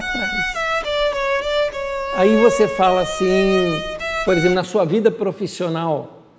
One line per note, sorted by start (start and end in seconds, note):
0.00 0.54 F#5
0.54 0.83 E5
0.84 1.12 D5
1.13 1.41 C#5
1.41 1.70 D5
1.72 2.83 C#5
2.83 3.97 D#5
3.99 4.27 E5
4.27 4.55 F#5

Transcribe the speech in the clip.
trás. Aí você fala assim, por exemplo, na sua vida profissional,